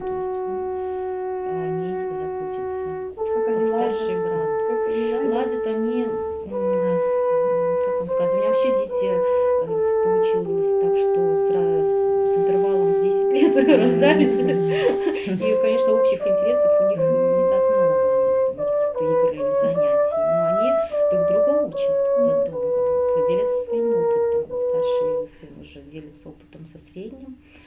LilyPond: \new Staff \with { instrumentName = "horn" } { \time 4/4 \tempo 4 = 76 fis'1 | a'1~ | a'16 b'2 c''4 b'8.~ | b'16 a'4 g'2~ g'8.~ |
g'2.~ g'8 c''8~ | c''8 d''4 c''2 d''8 | b'8 cis''8 d''8 e''4 d''4 cis''8~ | cis''8 b'4. ais'4 b'4 | }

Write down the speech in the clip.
То есть он о ней заботится, Как как они ладят. старший брат. Как они ладят. Ладят они, как вам сказать, у меня вообще дети э, получилось так, что с, с интервалом в 10 лет рождались. И, конечно, общих интересов у них Мгм. не так много, каких-то игр или занятий, но они друг друга учат сво- делятся своим опытом. Вот старший сын уже делится опытом со средним,